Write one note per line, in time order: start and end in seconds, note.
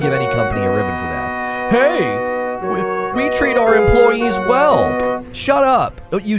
0.00 0.52 A#3
0.00 3.65 F#4
0.00 0.53 C#5
0.00 0.51 F#5
0.51 2.60 B3
0.51 2.63 B4
0.51 2.60 D#5
2.60 3.12 F#3
2.60 3.13 A#4
2.60 3.14 C#5
3.13 3.38 B3
3.13 4.17 B4
3.13 3.65 D#5
3.38 3.64 A#3
3.65 4.18 G#3
3.65 4.17 G#4
3.65 4.17 F5
4.18 4.44 A#3
4.18 5.24 F#4
4.18 4.94 C#5
4.18 4.70 F#5
4.44 4.70 F#3
4.70 5.23 B3
4.70 5.22 D#5
4.94 5.20 B4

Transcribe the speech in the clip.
give any company a ribbon for that. Hey, we, we treat our employees well. Shut up. You